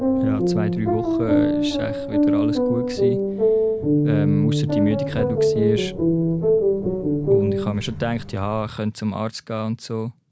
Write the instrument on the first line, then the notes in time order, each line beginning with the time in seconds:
tuba
0.00 C4
0.38 F3
0.86 F4
1.03 E4
1.27 D4
1.70 C#4
2.12 D4
2.54 B3
2.97 G3
3.38 A3
3.82 D3
4.69 D4
4.90 C#4
5.16 B3
5.35 A3
5.55 G#3
5.75 F#3
5.98 E3
6.41 A3
6.60 G3
6.84 F#3
7.02 D3
7.25 G3